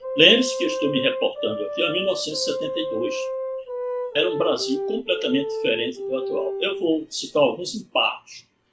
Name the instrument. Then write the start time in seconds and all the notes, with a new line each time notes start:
horn
0.00 C5
1.35 D5
2.29 C5
3.66 B4
4.12 A4
4.56 G4
5.05 A4
5.95 G4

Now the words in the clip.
Lembre-se que eu estou me reportando aqui a 1972. Era um Brasil completamente diferente do atual. Eu vou citar alguns impactos